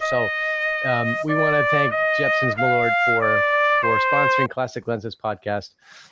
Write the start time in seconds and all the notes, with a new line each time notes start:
0.00 D#5
1.28 D5
1.90 D#5
2.57 F5
3.21 D5
3.83 C5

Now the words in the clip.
So, um, we want to thank Jeppson's Malört for for sponsoring Classic Lenses podcast.